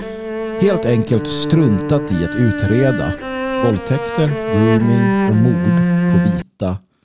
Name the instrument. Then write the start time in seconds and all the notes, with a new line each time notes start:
cello
0.00 A3
1.07 D3
2.11 D4
3.20 C4
3.74 A#3
4.29 A3
4.80 G3
5.32 F3